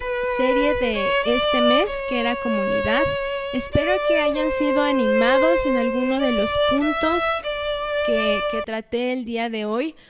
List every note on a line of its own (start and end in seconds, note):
0.00 0.93 B4
0.93 1.23 C#5
1.23 1.85 D5
1.86 3.71 C#5
3.72 4.34 D5
4.34 6.18 C5
6.18 6.80 D5
6.80 7.42 E5
7.43 8.64 D5